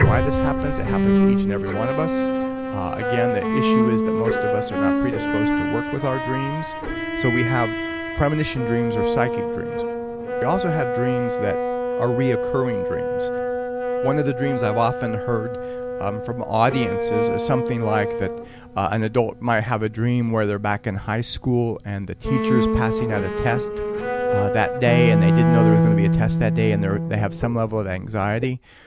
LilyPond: \new Staff \with { instrumentName = "double bass" } { \time 4/4 \tempo 4 = 70 c'4 g4 c'4. b8 | a4 b8 cis'8 d'4 dis'4 | e'2 ais2 | b1~ |
b2.~ b8 ais8~ | ais4. b2~ b8~ | b2 a4 gis4 | b4 e2. | }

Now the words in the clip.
why this happens, it happens to each and every one of us. Uh, again, the issue is that most of us are not predisposed to work with our dreams. So we have premonition dreams or psychic dreams. We also have dreams that are reoccurring dreams. One of the dreams I've often heard um, from audiences or something like that uh, an adult might have a dream where they're back in high school and the teacher's passing out a test uh, that day and they didn't know there was going to be a test that day and they have some level of anxiety.